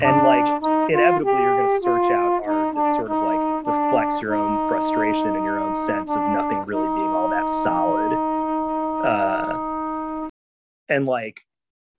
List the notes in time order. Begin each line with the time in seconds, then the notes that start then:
0.02 D4
0.60 D#4
0.90 F4
1.22 G4
1.80 F4
2.44 D#4
2.72 D4
3.05 D#4
3.62 D4
4.25 D#4
6.04 D4
6.68 D#4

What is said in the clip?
And like inevitably you're going to search out art that sort of like reflects your own frustration and your own sense of nothing really being all that solid uh and like